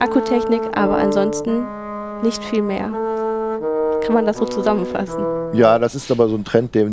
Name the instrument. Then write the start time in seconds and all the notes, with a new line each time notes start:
bassoon
0.00 A3
0.73 D3
1.45 G#3
2.90 A3
3.59 D#3
4.33 B2
5.05 E3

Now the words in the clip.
Akkutechnik, aber ansonsten nicht viel mehr. Kann man das so zusammenfassen? Ja, das ist aber so ein Trend, den,